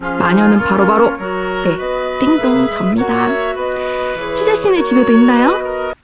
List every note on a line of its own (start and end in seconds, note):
0.00 0.58 F3
0.00 0.27 C#4
0.00 1.18 F4
0.00 0.59 G#4
0.27 0.57 D#4
0.58 1.17 A#3
0.58 1.19 C#4
0.58 1.77 C#5
1.18 1.77 F#3
1.18 2.37 F#4
1.18 1.77 A#4
1.77 2.39 B3
1.77 2.96 B4
1.77 2.36 D#5
2.36 2.68 A#3
2.36 2.96 G#4
2.36 2.95 E5
2.70 2.95 G#3
2.95 3.54 A#3
2.95 4.17 F#4
2.95 3.55 C#5
2.95 3.27 F#5
3.27 3.56 E5
3.55 4.14 B3
3.55 4.74 B4
3.55 4.17 D#5
4.14 4.73 E3
4.14 4.74 G#4
4.14 5.36 C#5
4.74 5.33 A#3
4.74 5.93 F#4
4.74 5.33 C#5
5.33 5.93 B3
5.33 5.63 B4
5.33 5.93 D#5
5.64 5.93 A#4